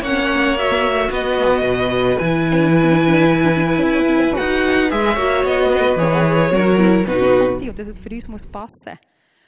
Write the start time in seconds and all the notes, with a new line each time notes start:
0.00 A#3 C#4 C#5 F#5
0.57 F#4 E5
1.10 B3 B4 D#5
1.62 B2
2.18 E3 E4 G#5
3.80 E4
4.33 D#4 F#4 F#5
4.90 G#3 G#4 E5
5.13 A#3 F#4 C#5
5.43 B3 D#5
5.70 B4
5.95 E3 G#4 C#5
6.50 F#3 F#4 A#4
6.77 E4
7.06 B2 D#4 F#4 B4